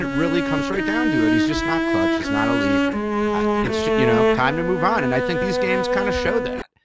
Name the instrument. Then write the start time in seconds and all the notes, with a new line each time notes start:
cello
0.00 C#4
0.76 D#4
1.49 E4
2.23 C#4
2.92 G#3
3.67 A3
4.37 B3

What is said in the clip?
it really comes right down to it, he's just not clutch. He's not elite. Uh, it's you know time to move on, and I think these games kind of show that.